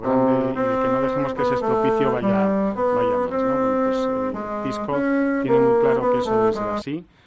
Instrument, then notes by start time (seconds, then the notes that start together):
bassoon
0.03 C3
0.54 C4
1.36 B3
1.60 A3
2.21 G3
2.74 B3
3.29 C4
4.33 G#3
4.90 C#4
5.47 A#3
6.00 B3
6.24 A3
6.54 G#3